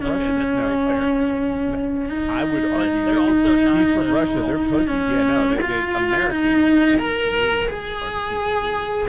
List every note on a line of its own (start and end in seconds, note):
0.00 2.09 C#4
2.09 4.87 D#4
4.87 5.57 C#4
5.61 6.30 F4
6.30 6.98 D#4
6.98 7.68 A#4
7.68 9.07 G#4